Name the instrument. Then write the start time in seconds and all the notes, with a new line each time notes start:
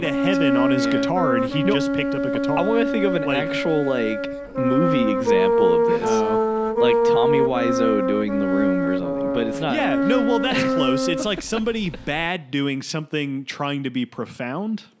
bassoon
0.00 C#4
1.14 C4
1.49 C#4
4.53 C4
5.24 A#3
6.00 A3
6.74 A#3
7.51 C4
8.26 C#4
9.00 C#3
9.75 C#4
10.51 C4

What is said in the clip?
to Heaven on his Yeah. guitar, and he No, just picked up a guitar. I want to think of an Like- actual like movie example of this. Oh. Like Tommy Wiseau doing the room or something. But it's not yeah, no, well, that's close. It's like somebody bad doing something trying to be profound.